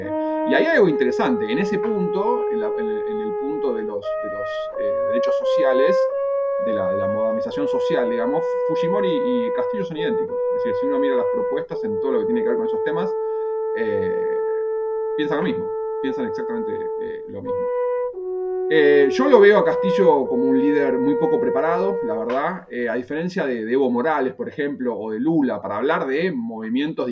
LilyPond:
\new Staff \with { instrumentName = "horn" } { \time 4/4 \tempo 4 = 86 dis'4 gis'2.~ | gis'4.~ gis'16 dis''4 cis''4 c''16~ | c''8. cis''2 b'4~ b'16~ | b'2~ b'16 a'8 b'4~ b'16~ |
b'8. a'2.~ a'16~ | a'1~ | a'4 b'4 fis'2 | b'4 ais'2. | }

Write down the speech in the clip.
y hay algo interesante, en ese punto, en, el punto de los, de los derechos sociales, de la, modernización social, digamos, Fujimori y Castillo son idénticos. Es decir, si uno mira las propuestas en todo lo que tiene que ver con esos temas, eh, piensa lo mismo. piensan exactamente lo mismo. Eh, yo lo veo a Castillo como un líder muy poco preparado, la verdad, eh, a diferencia de, Evo Morales, por ejemplo, o de Lula, para hablar de movimientos de